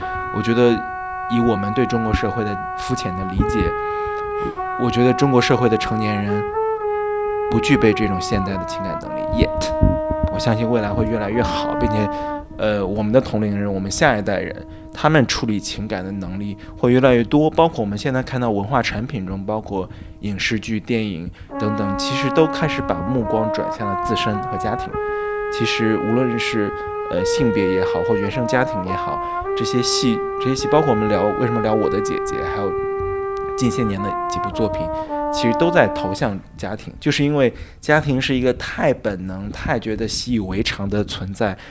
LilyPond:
\new Staff \with { instrumentName = "trombone" } { \time 4/4 \tempo 4 = 53 fis'2. gis'4 | fis'4. gis'16 a'16 gis'4 fis'8 e'8 | dis'2 d'4 dis'4~ | dis'1~ |
dis'2. cis'4~ | cis'8 dis'8 f'8 fis'8 gis'2 | ais'4 dis'8 f'8 g'4 gis'4 | g'2 f'8 dis'8 d'4 | }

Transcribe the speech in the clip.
我觉得，以我们对中国社会的肤浅的理解，我觉得中国社会的成年人不具备这种现代的情感能力。Yet，我相信未来会越来越好，并且。呃，我们的同龄人，我们下一代人，他们处理情感的能力会越来越多。包括我们现在看到文化产品中，包括影视剧、电影等等，其实都开始把目光转向了自身和家庭。其实无论是呃性别也好，或原生家庭也好，这些戏，这些戏，包括我们聊为什么聊我的姐姐，还有近些年的几部作品。其实都在投向家庭，就是因为家庭是一个太本能、太觉得习以为常的存在，